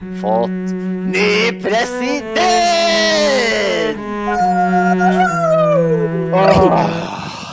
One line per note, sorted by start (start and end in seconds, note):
0.00 1.77 F#3
1.78 2.19 B3
2.19 2.62 A3
2.62 3.51 G#3
3.55 3.95 A3
3.95 4.39 G#3
4.39 5.27 F#3
5.29 7.05 E3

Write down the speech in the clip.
fått ny president! Åh,